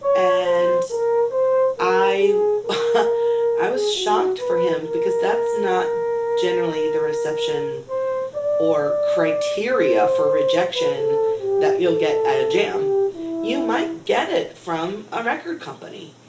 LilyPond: \new Staff \with { instrumentName = "horn" } { \time 4/4 \tempo 4 = 137 cis''4 c''4 ais'4 c''4 | ais'4 gis'4 ais'2~ | ais'8 gis'8 fis'4 b'4 ais'4~ | ais'1~ |
ais'2 c''4 d''4~ | d''2 c''2~ | c''8 b'8 a'4 g'4 a'4~ | a'4 g'4 e'2 | }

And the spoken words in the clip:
And I I was shocked for him because that's not generally the reception or criteria for rejection that you'll get at a jam. You might get it from a record company.